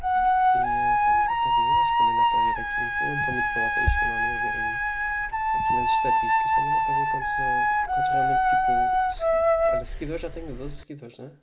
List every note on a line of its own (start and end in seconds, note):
0.00 0.63 F#5
0.63 1.27 G#5
1.27 2.55 A#5
2.55 5.29 G#5
5.31 7.20 A5
7.20 7.85 G#5
7.86 9.15 F#5
9.19 9.83 E5